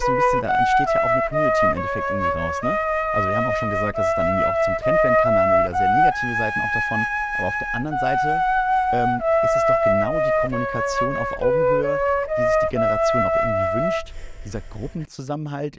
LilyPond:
\new Staff \with { instrumentName = "flute" } { \time 4/4 \tempo 4 = 137 b'4 fis''4 e''4 dis''4 | cis''2 dis''2~ | dis''4 e''2 dis''4 | e''4 fis''4 gis''2~ |
gis''2 fis''2~ | fis''4 e''2 dis''4 | cis''2 b'4 cis''4 | dis''4 e''2. | }